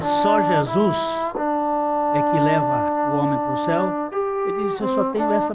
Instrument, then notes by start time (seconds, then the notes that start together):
trombone
0.00 D4
0.65 E4
1.36 D4
4.11 G4
4.80 C4
5.17 D4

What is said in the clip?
só Jesus é que leva o homem para o céu. Eu disse: Eu só tenho essa